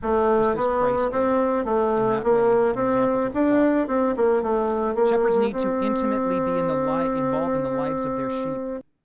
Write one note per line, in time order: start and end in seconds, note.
0.02 0.56 A3
0.56 1.11 B3
1.11 1.64 C4
1.64 2.19 A3
2.23 2.74 A#3
2.74 3.30 C4
3.34 3.87 D4
3.87 4.15 C4
4.16 4.42 A#3
4.42 4.94 A3
4.94 5.49 A#3
5.52 8.81 C4